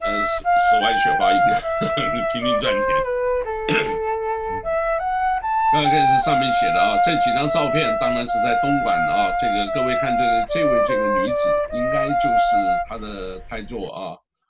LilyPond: \new Staff \with { instrumentName = "flute" } { \time 4/4 \tempo 4 = 149 e''4 f''4 g''4 f''4 | e''2 d''8 c''4 b'8~ | b'8 a'2. e''8~ | e''8 fis''4 a''4 g''4 f''8~ |
f''2~ f''8 e''4.~ | e''8 f''2.~ f''8 | e''4 f''4 d''4 c''4 | d''4 dis''4 f''2 | }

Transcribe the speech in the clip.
呃，十十万雪花银，拼命赚钱。刚刚开始上面写的啊，这几张照片当然是在东莞的啊。这个各位看这个这位这个女子，应该就是她的太座啊。